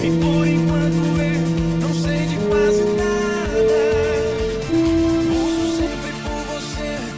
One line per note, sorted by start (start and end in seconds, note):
0.00 2.35 E3
2.35 3.50 G#3
3.50 4.68 A3
4.68 5.86 E4